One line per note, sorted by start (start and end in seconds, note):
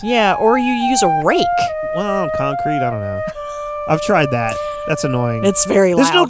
0.00 0.81 G#5
0.81 1.23 G5
1.26 1.67 F5
1.67 2.50 D#5
2.50 2.91 F5
2.91 3.32 D#5
3.33 5.81 D5